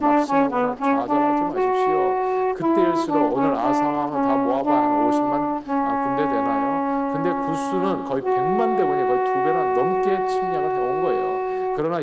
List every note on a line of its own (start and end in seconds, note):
0.00 0.26 D4
0.26 0.49 C#4
0.49 0.75 B3
0.77 1.03 C#4
1.06 1.52 D4
1.52 2.55 F#4
2.57 3.06 E4
3.06 3.32 D4
3.32 3.57 C#4
3.59 4.09 D4
4.09 4.60 C#4
4.60 5.62 D4
5.62 8.19 C#4
8.20 11.79 F#4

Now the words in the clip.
낙심하거나 좌절하지 마십시오. 그때일수록 오늘 아사왕은 다 모아봐야 한 50만 아, 군대 되나요? 근데 구수는 거의 100만 대군이 거의 두 배나 넘게 침략을 해온 거예요. 그러나